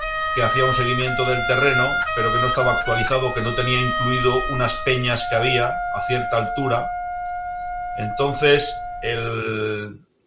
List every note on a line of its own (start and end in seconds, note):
0.00 1.03 D#5
1.05 2.05 F5
2.05 2.57 D#5
2.58 2.84 F5
2.84 3.10 F#5
3.11 5.18 D#5
5.18 9.31 F5